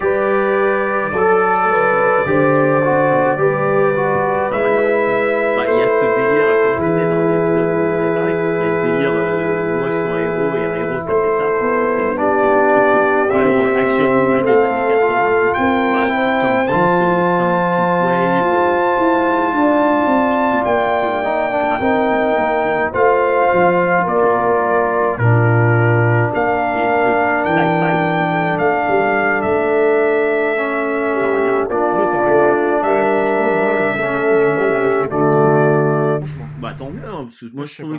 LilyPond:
<<
  \new Staff \with { instrumentName = "trumpet" } { \time 4/4 \tempo 4 = 53 d''1 | e''4 c''4 b'2~ | b'4.~ b'16 c''4 d''4 e''16~ | e''8. f''4 g''4 a''4~ a''16~ |
a''2~ a''16 g''4.~ g''16~ | g''16 f''4 d''4 ais'4 f''8.~ | f''16 g''4 f''8. e''2 | d''4 e''2 d''4 | }
  \new Staff \with { instrumentName = "horn" } { \time 4/4 b'4 a'8 b'8 c''4 b'4~ | b'4. a'8 gis'2~ | gis'4.~ gis'16 a'4 g'4~ g'16~ | g'8. a'4 ais'8 c''4.~ c''16~ |
c''4~ c''16 d''2 ais'8.~ | ais'16 c''4 ais'4 f'4 ais'8.~ | ais'4 a'2~ a'8 g'8 | f'4 ais'4 a'8 g'8 fis'4 | }
  \new Staff \with { instrumentName = "trombone" } { \time 4/4 g'4 a'4 g'8 fis'8 g'8 fis'8 | e'1~ | e'2~ e'8. d'4 c'16~ | c'4~ c'16 f'4 e'8 f'4~ f'16~ |
f'2~ f'8. dis'16 d'16 dis'8.~ | dis'16 f'2 d'4.~ d'16~ | d'2. cis'4 | d'2 cis'4 a4 | }
  \new Staff \with { instrumentName = "tuba" } { \time 4/4 g4 fis4 d4 g4 | gis4 a4 e2~ | e4.~ e16 a8 b4. c'16~ | c'8. a4 c'4 f4~ f16~ |
f16 f'8 e'8 d'8 c'8 ais4 c'8 ais16~ | ais16 a8 f8 ais4 ais,4 ais8.~ | ais16 e4 a16 g8 a2 | ais8 a8 g4 a4 d4 | }
>>